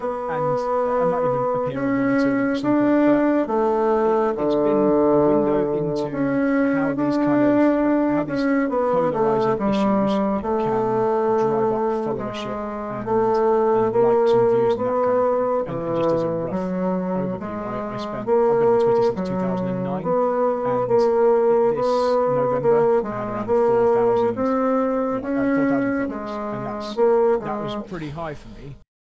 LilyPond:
\new Staff \with { instrumentName = "bassoon" } { \time 4/4 \tempo 4 = 69 b2 cis'4 d'4 | a4 d2 cis'4 | d'4. cis'8 b8 a8 g4 | a2 gis4 a4 |
ais4 b4 e4 fis4 | gis4 ais4 fis4 b4 | ais4 b4 ais8 gis8 ais4 | c'4 cis'4 gis4 ais8 gis8 | }